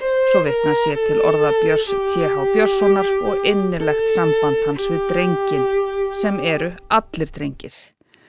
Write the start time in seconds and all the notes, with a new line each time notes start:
0.00 C5
0.46 A#4
0.94 A4
1.86 G4
3.80 A4
4.77 G4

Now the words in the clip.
svo vitna sér til orða Björns T.H. Björnssonar og innilegt samband hans við drengin, sem eru allir drengir.